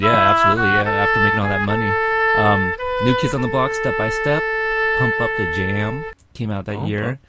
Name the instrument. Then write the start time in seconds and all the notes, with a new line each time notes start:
oboe
0.02 E4
0.56 F#4
0.84 A4
1.42 G#4
1.67 A4
2.78 B4
3.36 A4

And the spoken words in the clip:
Yeah, absolutely. Yeah, after making all that money. Um, New Kids on the Block, Step by Step, Pump Up the Jam came out that Oh, year.